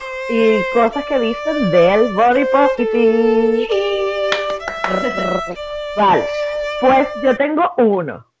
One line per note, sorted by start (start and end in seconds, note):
0.00 0.90 C5
0.92 2.30 D5
2.32 2.77 C5
2.77 3.69 A4
3.69 4.59 D5
4.59 5.51 E5
5.56 7.38 D5